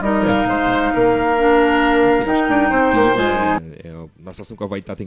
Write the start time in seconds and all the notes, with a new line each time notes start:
0.00 G3 D#4 A#4 D#5
0.26 F5
0.47 G#3 C5
0.93 A#3 A#4
1.38 D4
2.25 D#4 G5
2.49 D4
2.69 C4 C5
2.94 A#3
3.14 G#3 F4 G#5
3.36 D#4